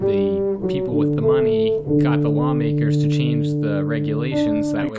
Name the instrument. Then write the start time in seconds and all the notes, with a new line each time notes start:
tuba
0.00 G3
0.62 F#3
0.91 D3
1.21 A3
1.87 D3
4.31 D4